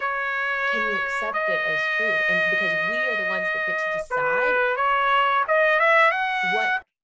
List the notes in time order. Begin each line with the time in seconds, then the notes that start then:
0.00 C#5
1.33 D#5
4.10 B4
4.76 C#5
5.47 D#5
5.79 E5
6.11 F#5